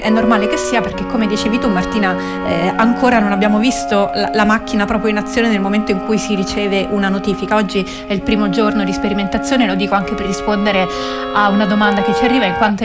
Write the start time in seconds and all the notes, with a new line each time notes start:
0.00 B2 F#4 B4 D5
0.90 F#3 C#4 A#4 C#5
2.72 F#5
3.64 C#3 G#4 F5
4.54 G#3 C4 D#5
8.17 C#4 F5
9.98 G#4 C#5
10.91 C4
11.82 A#3 A#4 G5